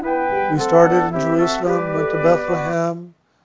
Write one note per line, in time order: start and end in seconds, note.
0.00 0.56 B3
0.00 0.27 E4
0.00 0.57 B4
0.00 0.55 G5
0.30 0.57 G3
0.55 0.81 A3
0.55 0.83 C4
0.55 1.13 A4
0.55 1.10 F#5
0.81 1.09 B3
0.81 1.11 D4
1.10 1.65 C4
1.10 1.38 E4
1.10 1.37 G4
1.10 1.65 E5
1.37 1.65 F#4
1.37 1.64 A4
1.65 1.92 G3
1.65 2.46 G4
1.65 2.74 B4
1.65 2.74 D5
1.94 2.20 A3
2.20 2.74 B3
2.46 2.73 F#4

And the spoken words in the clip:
We started in Jerusalem, went to Bethlehem,